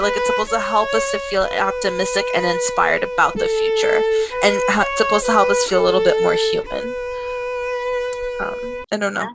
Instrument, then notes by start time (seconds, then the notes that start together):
violin
0.00 B4
0.46 C#5
1.43 B4
3.35 A4
4.29 B4
4.78 C#5
5.21 B4
5.71 A4
6.65 B4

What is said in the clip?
Like it's supposed to help us to feel optimistic and inspired about the future, and it's supposed to help us feel a little bit more human. Um, I don't know.